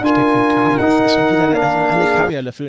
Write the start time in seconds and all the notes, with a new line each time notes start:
0.00 D4 F4 A#4 G#5
0.78 D#4 F#5
1.51 A#3 D4 F5
1.94 G#4